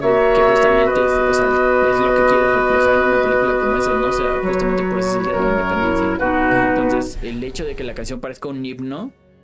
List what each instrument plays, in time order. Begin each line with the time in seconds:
0.00 bassoon A#3, clarinet F#4, oboe C#5, flute E5
0.85 bassoon B3, oboe B4, flute D#5
4.41 bassoon F#3, flute C#5
5.31 bassoon F#2, oboe A#4
5.78 clarinet E4
6.17 bassoon B2, clarinet D#4, oboe F#4, flute B4